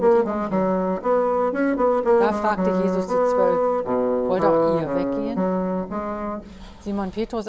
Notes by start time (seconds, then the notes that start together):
0.00 A#3
0.24 G#3
0.50 F#3
1.02 B3
1.52 C#4
1.76 B3
2.04 A#3
2.28 G#3
2.56 F#3
3.07 B3
3.84 B2
4.37 E3
4.84 C#3
5.35 F#3
5.90 G#3